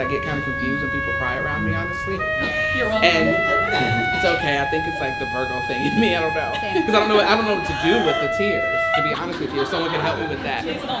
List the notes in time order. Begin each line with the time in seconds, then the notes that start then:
0.01 C#5
2.18 D#5
2.94 E5
3.67 F#5
4.39 G#5
8.06 E5